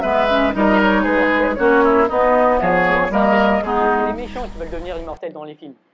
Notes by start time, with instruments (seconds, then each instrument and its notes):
0.00 bassoon G#3, clarinet B3, oboe B4, flute E5
0.29 clarinet C#4
0.52 bassoon G3, clarinet D#4, oboe A#4, flute D#5
0.81 flute C#5
1.02 bassoon G#3, oboe G#4, flute B4
1.54 bassoon A#3, clarinet C#4, oboe F#4, flute C#5
1.84 oboe E4
2.08 clarinet B3, bassoon B3, oboe D#4, flute D#5
2.61 bassoon F3, oboe G#4, flute C#5
3.09 bassoon G3, clarinet A#3, oboe A#4, flute D#5
3.62 bassoon G#3, clarinet B3, oboe D#4, flute G#4